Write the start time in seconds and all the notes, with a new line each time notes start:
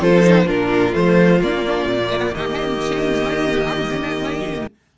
0.00 F3 F4 A4 C5
0.21 D#4
0.45 A#2 D4 F4 A#4
0.92 F3 A3 C5
1.40 A#3 D5
1.85 A#2
2.34 D#3 G4 D#5